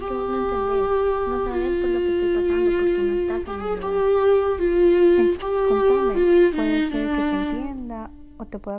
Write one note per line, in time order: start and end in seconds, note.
0.00 1.51 G4
1.51 3.43 F4
3.46 3.59 G4
3.59 3.79 G#4
3.81 4.58 G4
4.58 5.35 F4
5.41 6.14 G4
6.14 6.52 F4
6.52 6.90 D#4
6.90 7.67 D4